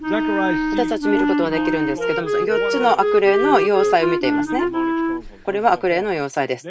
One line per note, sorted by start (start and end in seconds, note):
0.00 0.99 D#4
0.99 1.47 D4
1.47 1.96 D#4
1.98 2.22 A#4
2.23 2.47 G#4
2.47 2.96 A#4
2.98 3.22 G#4
3.23 3.70 G4
3.70 3.95 G#4
3.98 4.20 F4
4.20 4.45 D4
4.45 4.57 D#4
4.57 4.69 F4
4.70 5.20 E4